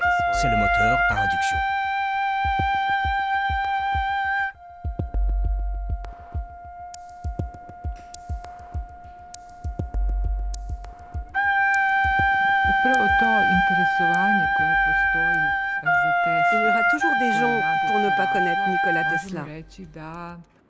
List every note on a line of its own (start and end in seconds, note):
0.00 1.13 F5
1.15 4.53 G5
4.53 11.33 F5
11.34 15.85 G5
15.85 16.98 F5
16.99 19.26 G5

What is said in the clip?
c'est le moteur à induction. Il y aura toujours des gens pour ne pas connaître Nikola Tesla.